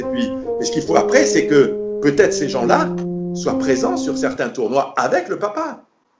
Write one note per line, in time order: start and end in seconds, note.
0.01 0.44 C4
0.44 0.86 A#3
0.86 2.16 G#3
2.17 2.60 G3
2.60 3.47 F3
3.47 4.34 C4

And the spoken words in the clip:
Et puis, mais ce qu'il faut après, c'est que peut-être ces gens-là soient présents sur certains tournois avec le papa.